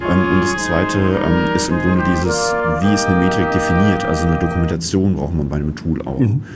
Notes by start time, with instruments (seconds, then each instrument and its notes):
0.00 bassoon C#3, clarinet F4, oboe G#4, flute C#5
0.55 bassoon G#3, clarinet D#4, flute C5
1.11 bassoon G3, oboe A#4, flute A#4
1.68 bassoon G#3, oboe G#4, flute C5
1.97 oboe G4
2.22 bassoon A#3, clarinet A#3, oboe F4, flute D5
2.79 bassoon D#3, oboe G4, flute D#5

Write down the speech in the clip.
Ähm, und das zweite ähm, ist im Grunde dieses, wie ist eine Metrik definiert? Also eine Dokumentation braucht man bei einem Tool auch.